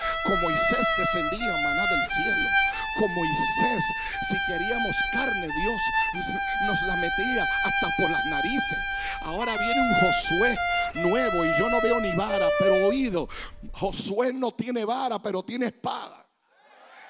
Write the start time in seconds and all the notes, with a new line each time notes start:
0.00 E5
1.39 F5
2.09 G5
2.72 A5
4.11 G5
5.48 A5
6.14 G5
9.40 B5
9.54 F5
10.23 G5
10.55 F5
10.94 E5
12.28 D5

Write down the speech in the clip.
Con Moisés descendía maná del cielo. Con Moisés, si queríamos carne, Dios nos la metía hasta por las narices. Ahora viene un Josué nuevo y yo no veo ni vara, pero oído. Josué no tiene vara, pero tiene espada.